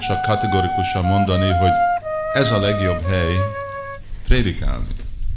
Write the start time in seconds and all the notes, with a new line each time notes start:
0.00 F#5
1.02 F5
1.27 D#5
1.49 F5
2.02 D#5
3.02 C#5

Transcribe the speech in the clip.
csak kategorikusan mondani, hogy ez a legjobb hely prédikálni.